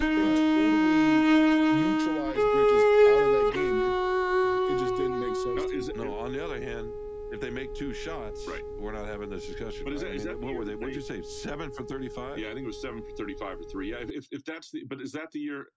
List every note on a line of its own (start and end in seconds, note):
0.00 2.34 D#4
2.34 3.52 G#4
3.55 5.88 F#4
5.88 14.10 G#4